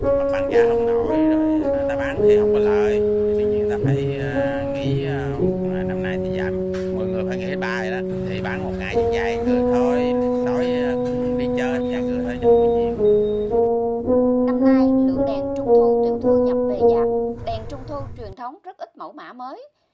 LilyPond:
\new Staff \with { instrumentName = "tuba" } { \time 4/4 \tempo 4 = 111 cis'4 ais4 dis'4 cis'4 | gis2. cis4 | cis'4 cis4 fis2~ | fis1~ |
fis8 ais4 b2~ b8~ | b2. ais4 | gis4 ais4 b4 c'4 | cis'4 ais4 b4 ais4 | }